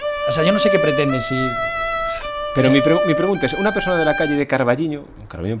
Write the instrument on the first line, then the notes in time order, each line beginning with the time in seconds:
violin
0.00 D5
1.09 E5
2.21 D5
3.33 G5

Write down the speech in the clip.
o sea, yo no sé qué pretenden, si Pero mi, pre- mi pregunta es, una persona de la calle de Carballiño, Carballiño un